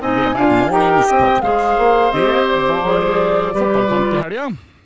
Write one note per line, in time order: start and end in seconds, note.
0.00 0.35 C4
0.00 0.36 D#4
0.00 0.35 D#5
0.00 0.71 G#5
0.35 0.70 D4
0.35 0.69 F4
0.35 0.71 F5
0.69 1.06 D#4
0.69 1.40 G4
0.69 1.06 A#4
0.69 1.41 G5
1.06 1.41 C4
1.06 1.42 D#5
1.41 1.77 G#3
1.41 2.13 G#4
1.41 3.54 C5
1.41 2.11 F5
1.77 2.11 A#3
2.11 2.81 C4
2.11 2.83 G4
2.11 2.46 D#5
2.47 4.23 D5
2.83 3.53 F3
2.83 3.52 G#4
3.52 4.23 G3
3.52 3.87 G4
3.52 4.23 B4
3.87 4.22 F4